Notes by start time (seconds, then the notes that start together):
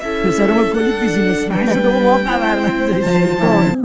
0.00 C#4 E4 A4 E5
0.74 D4 F#5
1.51 G3 B4 G5
2.26 C4 E4 C5
3.01 F3 F4 A5
3.39 E4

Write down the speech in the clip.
پسر ما کلی بیزینسمن شده و ما خبر نداشتیم. با ممنون.